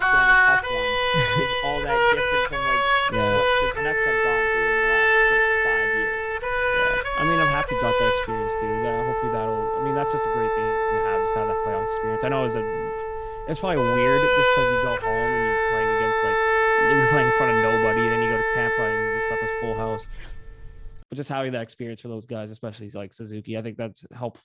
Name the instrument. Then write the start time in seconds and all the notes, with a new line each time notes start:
oboe
0.00 F#4
0.62 B4
1.88 A#4
2.16 B4
2.51 C#5
3.12 B4
3.75 A4
6.41 B4
7.03 C#5
7.67 B4
8.27 A4
13.75 B4
15.02 A4